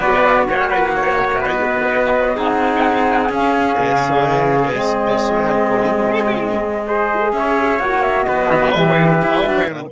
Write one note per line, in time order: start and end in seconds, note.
0.00 0.47 B3
0.00 2.34 F#4
0.00 0.46 B4
0.00 0.46 D5
0.47 1.44 A#3
0.47 0.69 C#5
0.47 1.42 F#5
0.69 0.93 B4
0.95 1.40 C#5
1.40 2.37 B3
1.40 2.35 B4
1.40 2.37 D#5
2.34 3.29 C4
2.34 3.28 D#4
2.34 6.83 G#4
2.34 3.31 F#5
3.29 3.76 C#4
3.29 4.72 C#4
3.29 4.73 F5
3.78 4.73 C#3
4.72 7.32 G#3
4.72 6.85 C4
4.72 7.32 D#5
6.86 7.79 G#4
6.86 7.34 C5
7.32 7.79 C#4
7.32 8.26 C#5
7.32 7.79 E5
7.79 8.26 A#3
7.79 8.73 F#4
7.79 8.02 F#5
8.02 8.23 E5
8.23 8.75 B3
8.23 9.68 B4
8.23 8.70 D#5
8.73 9.22 E3
8.73 9.43 G4
8.73 9.68 E5
9.22 9.45 E4
9.43 9.68 D4
9.43 9.67 F#4